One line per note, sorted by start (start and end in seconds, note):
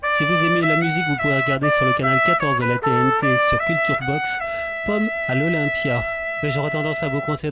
0.02 0.61 D5
0.61 0.81 E5
0.81 1.18 F#5
1.18 1.58 E5
1.61 2.01 D5
2.02 2.39 E5
2.39 2.59 C#5
2.60 2.80 B4
2.82 3.22 A4
3.22 3.59 D5
3.59 3.99 E5
4.01 4.40 F#5
4.40 7.40 E5